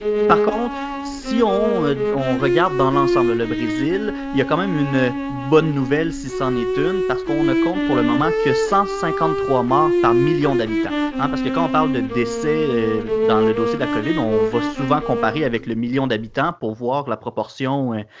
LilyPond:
\new Staff \with { instrumentName = "viola" } { \time 4/4 \tempo 4 = 124 gis4 cis'4. c'8 ais4 | gis8 c'8 f'8 fis'8 f'4 dis'4 | cis'1~ | cis'4 fis'2 e'4 |
d'4 a'4 g'2 | f'4. g'16 f'16 e'8 d'8 c'4~ | c'4 ais2 a4 | ais8 d'8 dis'8 a8 d'8 c'8 ais4 | }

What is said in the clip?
par contre, si on, euh, on regarde dans l'ensemble le Brésil, il y a quand même une bonne nouvelle si c'en est une, parce qu'on ne compte pour le moment que 153 morts par million d'habitants. Hein, parce que quand on parle de décès euh, dans le dossier de la COVID, on va souvent comparer avec le million d'habitants pour voir la proportion